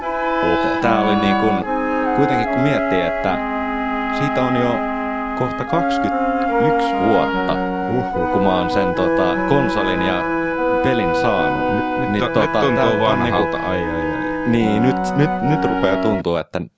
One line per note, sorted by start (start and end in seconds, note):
0.00 0.81 E4
0.00 1.63 E4
0.00 0.83 B4
0.00 0.81 G#5
0.81 1.62 G3
0.81 1.61 C#5
0.81 1.62 F#5
1.61 2.45 C4
1.61 2.42 D#4
1.61 6.48 G#4
1.61 2.04 G#5
2.04 2.44 F#5
2.42 3.23 C#4
2.42 3.26 C#4
2.42 3.25 E5
3.24 5.68 G#3
3.24 5.68 C4
3.24 5.66 D#5
5.66 6.09 C#4
5.66 8.14 C#4
5.66 7.28 F5
6.09 6.48 C4
6.48 6.89 A#3
6.48 8.10 A#4
6.92 7.31 G#3
7.31 8.11 F#3
7.31 8.92 F#5
8.11 8.92 B3
8.11 8.93 D#4
8.11 15.41 B4
8.92 9.34 E3
8.92 11.32 E4
8.92 10.54 G#5
9.34 9.74 F#3
9.74 10.14 G#3
10.14 10.54 E3
10.55 11.33 B3
10.55 12.17 F#5
11.32 12.14 B2
11.32 12.13 D#4
12.16 14.60 E3
12.16 13.78 E4
12.16 14.58 G#5
13.78 14.59 D#4
14.58 16.21 F#3
14.58 15.01 C#4
14.58 15.80 F#5
15.01 15.42 B3
15.41 16.21 C#4
15.41 16.21 A#4
15.81 16.21 E5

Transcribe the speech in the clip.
Oh. Tämä oli niin kuin, kuitenkin kun miettii, että siitä on jo kohta 21 vuotta, Uhuh. kun mä oon sen tota, konsolin ja pelin saanut. Nyt, nyt, niin, to, tota, nyt tuntuu niinku- vanhalta, niinku, ai ai ai. Niin, nyt, nyt, nyt rupeaa tuntua, että